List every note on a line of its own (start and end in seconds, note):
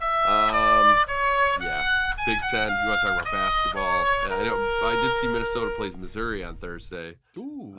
0.00 0.52 E5
0.52 1.06 D5
1.07 1.60 C#5
1.60 2.14 F#5
2.17 2.42 G#5
2.42 2.68 F#5
2.68 3.22 F5
3.24 3.75 D#5
3.75 4.29 C#5
4.29 5.91 A#4